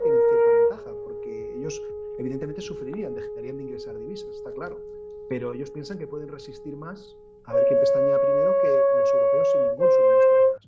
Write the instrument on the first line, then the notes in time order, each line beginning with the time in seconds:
horn
0.00 A#4
0.74 G#4
7.50 C#5
9.79 C5